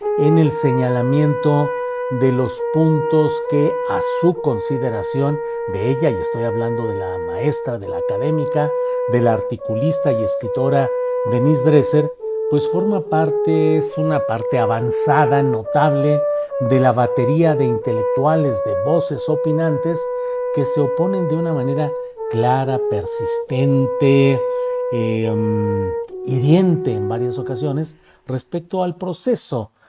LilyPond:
\new Staff \with { instrumentName = "horn" } { \time 4/4 \tempo 4 = 69 gis'8 ais'8 b'2 ais'4 | b'4 ais'2.~ | ais'4 b'2 cis''4 | b'2 a'4 gis'4 |
cis''8 b'8 a'4 d''4 cis''8 b'8 | a'8 b'8 cis''4 b'2~ | b'4. a'8 gis'8 ais'8 b'4~ | b'4 ais'4 fis'2 | }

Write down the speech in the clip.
en el señalamiento de los puntos que a su consideración de ella, y estoy hablando de la maestra, de la académica, de la articulista y escritora Denise Dresser, pues forma parte, es una parte avanzada, notable, de la batería de intelectuales, de voces opinantes, que se oponen de una manera clara, persistente, em, hiriente en varias ocasiones respecto al proceso